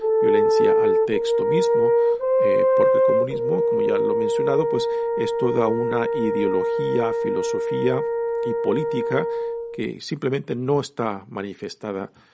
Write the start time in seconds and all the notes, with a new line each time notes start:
0.00 A4
1.11 A#4
2.19 C5
3.29 A#4